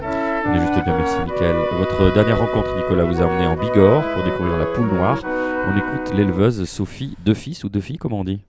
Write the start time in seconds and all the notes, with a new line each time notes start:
0.00 C#4 E4 A4 E5
0.41 D4 F#5
0.62 B4
0.84 A#3 C#4 C#5
1.25 B3 F#4 B4 D5
1.69 D#5
2.93 E5
3.12 A#3 C#5 F#5
3.55 B3 B4 D#5
3.76 A#3
3.94 G#3 E4 E5
4.17 F#3 F#4 D#5
4.39 E3 G#4 C#5
4.81 F#3 F#4 A#4
5.03 E4
5.20 B2 D#4 F#4 B4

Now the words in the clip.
ouais. On est juste bien, merci Mickaël. Votre dernière rencontre, Nicolas, vous a emmené en Bigorre pour découvrir la poule noire. On écoute l'éleveuse Sophie deux fils ou deux filles, comment on dit?